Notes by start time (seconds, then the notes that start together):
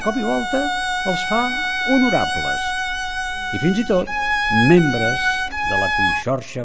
0.00 F#5
4.06 G#5
4.76 F#5
5.51 G#5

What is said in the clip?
cop i volta els fa honorables i fins i tot membres de la conxorxa